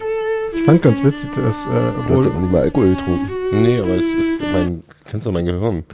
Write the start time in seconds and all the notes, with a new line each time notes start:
0.00 A4
0.52 E4
0.83 C#4
1.10 D4
2.74 C#4
3.28 F#4
3.84 E4
4.39 D4